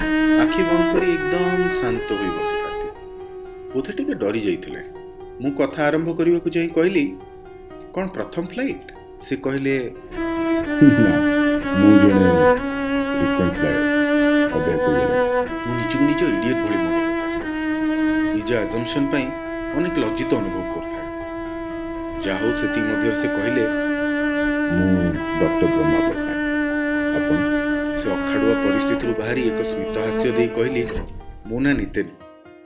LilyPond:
\new Staff \with { instrumentName = "cello" } { \time 4/4 \tempo 4 = 62 dis'8 e'8 fis'4 gis'4 fis'4~ | fis'1~ | fis'2~ fis'8 e'8 d'4 | cis'8 b8 cis'4 d'4 b4 |
e'2 dis'4 e'4~ | e'2. d'4~ | d'2 e'4 d'4~ | d'4 cis'4 a2 | }